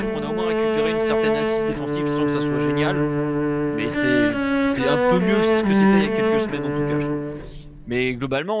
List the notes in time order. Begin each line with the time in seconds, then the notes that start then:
0.00 A3
1.75 D3
3.93 D4
4.32 C#4
4.78 B3
5.20 A3
5.63 G3
6.04 A3
6.52 D3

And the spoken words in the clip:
trouve qu'on a au moins récupéré une certaine assise défensive sans que ça soit génial. Mais c'est, c'est un peu mieux que ce que c'était il y a quelques semaines, en tout cas, je trouve. Mais globalement,